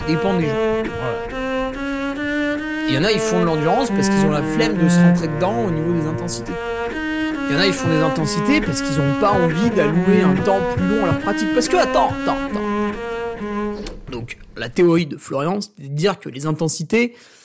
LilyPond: \new Staff \with { instrumentName = "cello" } { \time 4/4 \tempo 4 = 139 ais4 a4 ais4 c'4 | cis'4 d'4 dis'4 a4 | ais4 g4 dis4 f4 | ais,2. ais4 |
dis'4 cis'4 c'4 gis4 | cis'4. b8 ais8 gis8 fis4 | b4 cis'4 dis'4 c'4 | cis'4 gis4 ais4 gis4 | }